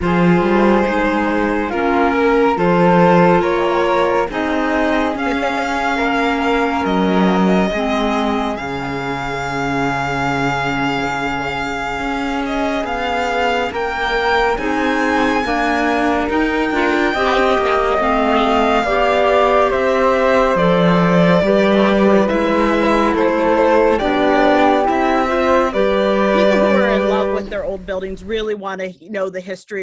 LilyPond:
<<
  \new Staff \with { instrumentName = "violin" } { \time 4/4 \tempo 4 = 70 c''2 ais'4 c''4 | cis''4 dis''4 f''2 | dis''2 f''2~ | f''2~ f''8 dis''8 f''4 |
g''4 gis''2 g''4~ | g''4 f''2 e''4 | d''2 e''4 c''4 | d''4 e''4 d''2 | }
  \new Staff \with { instrumentName = "flute" } { \time 4/4 gis'2 f'8 ais'8 a'4 | ais'4 gis'2 ais'4~ | ais'4 gis'2.~ | gis'1 |
ais'4 gis'4 ais'2 | dis''2 d''4 c''4~ | c''4 b'2 a'4 | g'4. c''8 b'2 | }
  \new Staff \with { instrumentName = "clarinet" } { \time 4/4 f'4 dis'4 cis'4 f'4~ | f'4 dis'4 cis'2~ | cis'4 c'4 cis'2~ | cis'1~ |
cis'4 dis'4 ais4 dis'8 f'8 | g'4 c'4 g'2 | a'4 g'4 e'2 | d'4 e'8 f'8 g'2 | }
  \new Staff \with { instrumentName = "cello" } { \time 4/4 f8 g8 gis4 ais4 f4 | ais4 c'4 cis'4 ais4 | fis4 gis4 cis2~ | cis2 cis'4 b4 |
ais4 c'4 d'4 dis'8 d'8 | c'8 ais8 a4 b4 c'4 | f4 g4 gis4 a4 | b4 c'4 g2 | }
>>